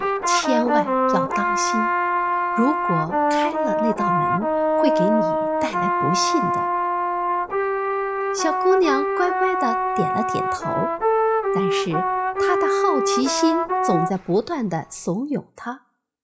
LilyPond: \new Staff \with { instrumentName = "trombone" } { \time 4/4 \tempo 4 = 136 g'8 f'8 dis'8 d'8 c'4 f'4~ | f'2. d'4 | dis'4 f'4 dis'2~ | dis'4 f'2.~ |
f'4 g'2 fis'4 | g'4 fis'2. | e'4 a'4 g'4 fis'4 | g'2 e'4 fis'4 | }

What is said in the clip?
千万要当心。如果开了那道门，会给你带来不幸的。小姑娘乖乖的点了点头，但是她的好奇心总在不断的怂恿他。